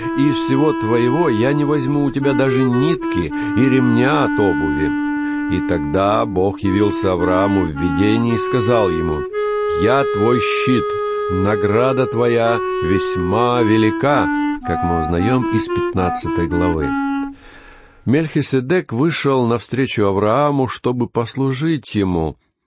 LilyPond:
\new Staff \with { instrumentName = "clarinet" } { \time 4/4 \tempo 4 = 111 e'1 | d'8 g'8 fis'8 e'8 d'2~ | d'1~ | d'16 e'4 d'4 cis'4 fis'8.~ |
fis'4~ fis'16 gis'2~ gis'8.~ | gis'2. fis'4~ | fis'4 e'4 d'4 b4 | c'8 e'8 f'8 b8 e'8 d'8 cis'4 | }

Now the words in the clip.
Из всего твоего я не возьму у тебя даже нитки и ремня от обуви». И тогда Бог явился Аврааму в видении и сказал ему, «Я твой щит, награда твоя весьма велика, как мы узнаем из пятнадцатой главы. Мельхиседек вышел навстречу Аврааму, чтобы послужить ему,